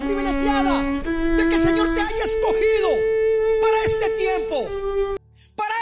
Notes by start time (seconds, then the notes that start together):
0.00 C#4
1.04 E4
2.09 A4
4.66 G4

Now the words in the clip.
privilegiada, de que el Señor te haya escogido para este tiempo, para